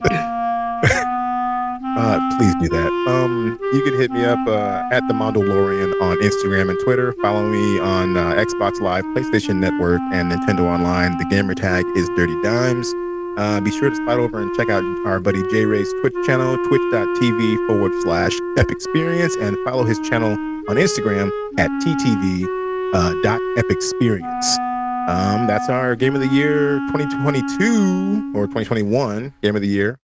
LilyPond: \new Staff \with { instrumentName = "clarinet" } { \time 4/4 \tempo 4 = 67 ais4 b4 c'4 f'4 | g'8 c'8 b8 c'8 g'2 | f'2 dis'8 d'8 c'4~ | c'4 f'2 dis'4 |
f'4 fis'4 f'2~ | f'4 fis'4 dis'4 gis'4 | cis'4 fis'2 b4~ | b4 cis'2. | }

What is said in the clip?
uh, please do that. Um, you can hit me up uh, at the Mondolorian on Instagram and Twitter. Follow me on uh, Xbox Live, PlayStation Network, and Nintendo Online. The gamer tag is Dirty Dimes. Uh, be sure to slide over and check out our buddy J Ray's Twitch channel, twitch.tv forward slash Experience, and follow his channel on Instagram at TTV uh. Um, that's our game of the year 2022 or 2021 game of the year